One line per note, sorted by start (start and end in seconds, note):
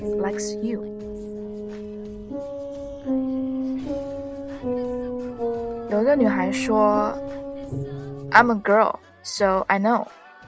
0.00 2.29 G#3
2.29 3.05 C#4
3.05 3.82 C4
3.85 4.62 C#4
4.63 5.37 B3
5.37 6.14 A#3
6.15 6.92 C4
6.93 7.70 C#4
7.71 8.48 C#3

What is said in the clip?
likes you? i am a girl, so I know.